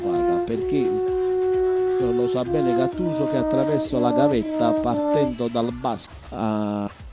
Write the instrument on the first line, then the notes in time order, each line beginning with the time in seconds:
horn
0.00 F4
0.54 F#4
2.45 F4
2.91 D#4
3.90 D4
4.40 D#4
4.87 D4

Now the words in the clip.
paga perché eh, lo sa bene Gattuso che attraverso la gavetta partendo dal basso ah,